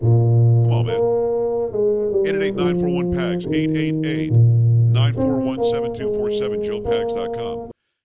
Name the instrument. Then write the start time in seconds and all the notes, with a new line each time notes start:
tuba
0.01 A#2
0.86 A#3
1.71 G#3
2.12 G3
2.57 F3
3.46 D#3
4.29 A#2
5.17 C4
5.57 A#3
5.98 G#3
6.85 A#3